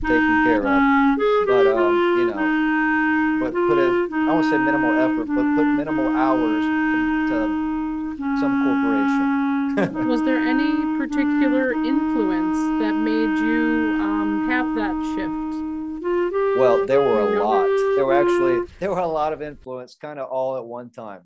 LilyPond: \new Staff \with { instrumentName = "clarinet" } { \time 4/4 \tempo 4 = 103 dis'4 cis'4 gis'8 g'8 f'4 | dis'2 f'4 dis'4~ | dis'4 d'4 dis'2~ | dis'2 cis'2~ |
cis'4 dis'2 d'4 | dis'1~ | dis'2.~ dis'8 f'8 | g'4 gis'4 g'4 f'4 | }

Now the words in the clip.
taken care of. But um, you know, but put a I won't say minimal effort, but put minimal hours to to some corporation. was there any particular influence that made you um, have that shift? Well, there were a no. lot. There were actually there were a lot of influence, kind of all at one time.